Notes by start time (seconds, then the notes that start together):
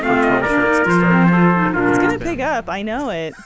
0.00 A3 C4 F4 F5
0.22 D#5
0.41 A#4 D5
0.47 A#3 D4
0.64 D#4
0.84 F3 F4 C5
1.08 C4
1.31 F4 A4
1.54 D#4
1.73 A#2 D4 F4 A#4